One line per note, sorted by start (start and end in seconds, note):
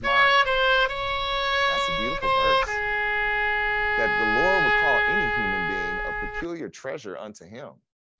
0.03 0.45 C#5
0.45 0.88 C5
0.88 2.21 C#5
2.21 2.65 C5
2.66 6.44 G#4